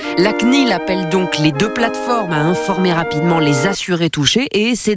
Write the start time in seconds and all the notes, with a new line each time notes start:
0.00 D4 F4 A#4 F5
0.76 D#4 G5
1.16 D4
1.50 C4 D#4 G#4 G#5
2.27 A#3 A#4 G5
2.66 G#3
3.00 A#3 D4 F5
3.41 G#4